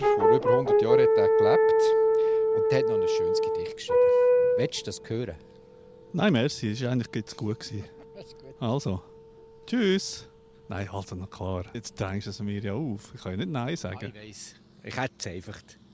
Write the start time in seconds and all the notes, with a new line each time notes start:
0.01 G#4
0.20 A4
0.43 B4
0.66 G#4
0.87 A4
3.88 B4
4.74 A4